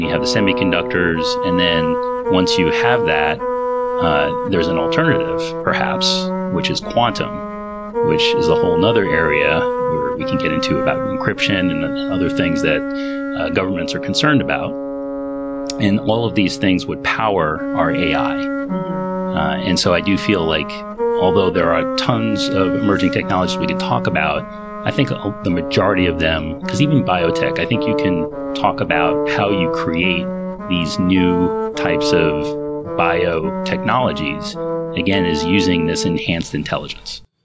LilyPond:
\new Staff \with { instrumentName = "bassoon" } { \time 4/4 \tempo 4 = 53 b,4 b4 ais4 b4 | e4 fis4 gis4 ais4 | b4 c'4 cis'2 | cis2.~ cis8 cis'8~ |
cis'8 fis4 gis4 ais8 c'8 cis'8~ | cis'8 fis4 gis4 cis4 fis8 | e8 d8 cis8 d8 e8 fis8 gis8 a8 | d4 e8 fis8 gis8 e8 a4 | }